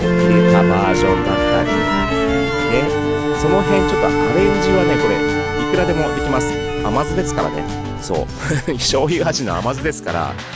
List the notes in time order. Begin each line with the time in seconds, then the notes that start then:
0.00 F3 A3 F4 C5
0.80 A#2 D4 A#4
1.25 A#3 D5
1.65 A3 A#4 E5
1.89 G3
2.07 A3 C#4 A4
2.27 F5
2.47 D3 D4
2.90 F#5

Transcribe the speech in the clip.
入れたバージョンだったりね。その辺ちょっとアレンジはねこれいくらでもできます。甘酢ですからね。そう。醤油味の甘酢ですから